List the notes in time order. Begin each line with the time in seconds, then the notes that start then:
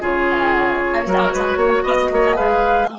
0.00 C#3 F4 G#4 C#5
1.06 F#3 F#4 A#4
1.32 G#3 B4
1.56 A#3 C#5
1.83 B3 D#5
2.11 A#3 C#5
2.35 G#3 G#4 B4 F5